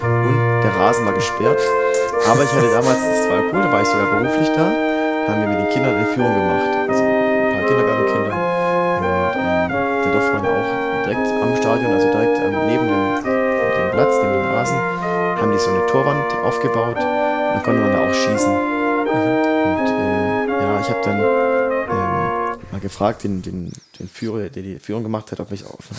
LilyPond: <<
  \new Staff \with { instrumentName = "trumpet" } { \time 4/4 \tempo 4 = 85 d''2 c''4 d''4 | dis''4 f''4 g''4.~ g''16 f''16~ | f''8. g''4 dis''2 gis''16~ | gis''8. g''4 f''4 g''4 gis''16~ |
gis''4.~ gis''16 g''4 dis''4 f''16~ | f''4~ f''16 dis''8 d''2~ d''16 | g''4 dis''4 f''4 g''4 | gis''4 f''4.~ f''16 dis''16 cis''4 | }
  \new Staff \with { instrumentName = "horn" } { \time 4/4 ais'2 c''4 ais'4~ | ais'16 a'8. ais'2~ ais'8. gis'16~ | gis'8. g'2 gis'8 ais'8 c''16~ | c''8. cis''8 dis''8 gis'4 ais'4 gis'16~ |
gis'8. ais'2 c''4~ c''16~ | c''8. ais'8 a'8 ais'2~ ais'16 | d''4 c''4. ais'4. | gis'4. ais'8 c''4 ais'4 | }
  \new Staff \with { instrumentName = "trombone" } { \time 4/4 f'1 | dis'4 f'4 dis'2~ | dis'8. d'4 dis'4 c'4 f'16~ | f'4~ f'16 dis'8 cis'2 dis'16~ |
dis'8. ais4 dis'8 f'8 g'4 c'16~ | c'8. f'2.~ f'16 | d'4 g'4 f'4 dis'4~ | dis'4 cis'4 c'4 f'4 | }
  \new Staff \with { instrumentName = "tuba" } { \time 4/4 ais,4 ais4 a4 ais4 | c'4 d'4 dis'2~ | dis'8. b4 c'4 gis8 g8 f16~ | f8. ais8 c'8 cis'4 ais4 c'16~ |
c'8. d'4 dis'8 d'8 c'8 ais8 a16~ | a16 g8 f4 ais2~ ais16 | b4 c'4 d'4 dis'4 | c'4 cis'4 a4 ais4 | }
>>